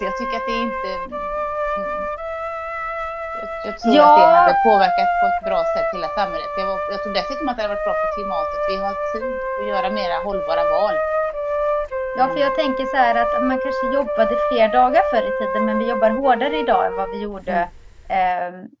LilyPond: \new Staff \with { instrumentName = "flute" } { \time 4/4 \tempo 4 = 111 c''2 d''2 | e''2. f''4 | g''4 f''4 e''4 d''4~ | d''2 dis''4 d''4~ |
d''4 c''2 d''4 | dis''4 d''4 c''2 | d''4 c''4 d''4 dis''8 d''8 | c''2 ais'2 | }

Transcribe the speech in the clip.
Jag tycker att det är inte... Jag, jag tror ja. att det hade påverkat på ett bra sätt hela samhället. Jag, var, jag tror dessutom att det hade varit bra för klimatet. Vi har tid att göra mera hållbara val. Ja, för jag tänker så här att man kanske jobbade fler dagar förr i tiden, men vi jobbar hårdare idag än vad vi gjorde mm.